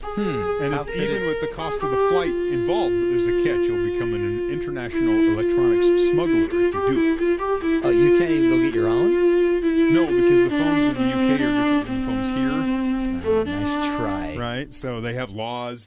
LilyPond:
\new Staff \with { instrumentName = "viola" } { \time 4/4 \tempo 4 = 134 gis'2 ais'4. gis'8 | g'4 f'2.~ | f'2. e'4 | f'2 e'8 f'8 g'8 e'8 |
f'8 g'8 e'8 f'4 e'4 f'8~ | f'4. e'4 f'4 d'8~ | d'8 c'4 d'4 c'4.~ | c'4. a8 d'2 | }